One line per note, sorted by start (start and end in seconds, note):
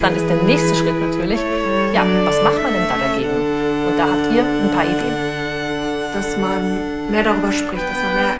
0.00 1.30 E3
0.00 1.91 E4
0.00 1.28 G#4
0.00 1.29 B4
1.28 1.63 A3
1.28 7.72 A4
1.28 1.94 C#5
1.64 1.94 G3
1.94 2.26 F#3
1.94 2.92 D4
1.94 2.56 D5
2.26 2.58 D3
2.56 3.21 A3
2.56 3.21 E5
2.93 3.21 C#4
3.21 7.08 D3
3.21 8.37 D4
3.21 7.74 F#5
7.11 7.75 D4
7.72 8.38 B3
7.72 8.36 B4
7.72 8.38 G5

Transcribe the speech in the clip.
Dann ist der nächste Schritt natürlich, ja, was macht man denn da dagegen? Und da habt ihr ein paar Ideen. Dass man mehr darüber spricht, dass man mehr